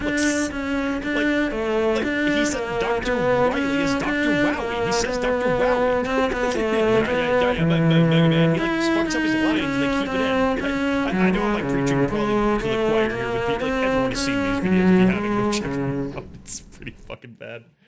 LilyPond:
\new Staff \with { instrumentName = "cello" } { \time 4/4 \tempo 4 = 119 d'4 cis'4 d'4 a4 | d'4 ais4 b4 cis'4 | d'4 ais4 b2 | c'8 b8 a4 b4 e4~ |
e4 e'4 dis'4 cis'4 | c'4 cis'4 fis8 gis8 cis4 | gis4 a4 ais4 c'4 | cis'4 fis4 gis4 cis4 | }